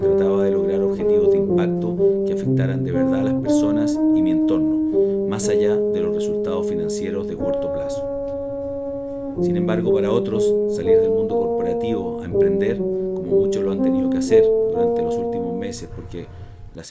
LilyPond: \new Staff \with { instrumentName = "tuba" } { \time 4/4 \tempo 4 = 122 g2 gis8 g8 f4 | g4 c4 c'4 d'4 | dis'2 g4 gis4~ | gis2. cis'4~ |
cis'2. f4 | g4 gis4 a4 ais4~ | ais4 g4 fis4 g4 | c'4 a4 ais2 | }